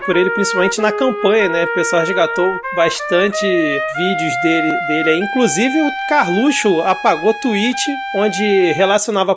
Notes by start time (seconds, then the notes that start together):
0.00 C#5
0.13 A#4
0.77 G#4
1.38 A#4
2.63 C5
2.98 D5
3.31 D#5
3.94 F5
5.20 G5
6.45 G#5
7.72 G5